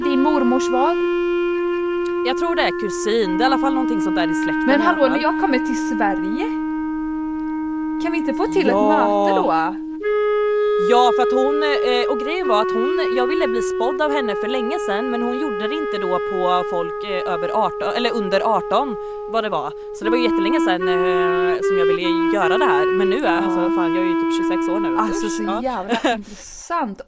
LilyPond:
\new Staff \with { instrumentName = "clarinet" } { \time 4/4 \tempo 4 = 75 f'1 | dis'1~ | dis'1~ | dis'8 gis'2. fis'8~ |
fis'4. gis'2~ gis'8~ | gis'1~ | gis'4 e'4 fis'4 g'8 e'8 | fis'4 e'2. | }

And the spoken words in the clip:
Din mormors vad? Jag tror det är kusin, det är i alla fall någonting sånt där i släkten Men hallå när jag kommer till Sverige? Kan vi inte få till ett Ja. möte då? Ja för att hon, eh, och grejen var att hon, jag ville bli spådd av henne för länge sedan men hon gjorde det inte då på folk eh, över 18, eller under 18 vad det var. Så det var ju jättelänge sedan eh, som jag ville göra det här men nu är, alltså fan jag är ju typ 26 år nu. Alltså Usch, så ja. jävla intressant.